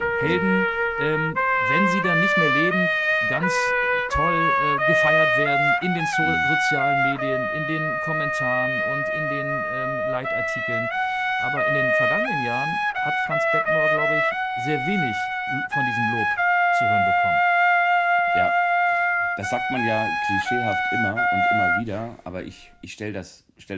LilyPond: \new Staff \with { instrumentName = "trumpet" } { \time 4/4 \tempo 4 = 88 ais'2 c''4 d''4 | dis''4 b'4 cis''4 dis''4 | f''8 fis''16 gis''16 fis''4 f''8 dis''4.~ | dis''2. e''4 |
fis''4 dis''4 gis''4 fis''8 e''8 | dis''8 e''8 fis''2 gis''4 | f''1~ | f''8 fis''8 gis''4 fis''4 f''4 | }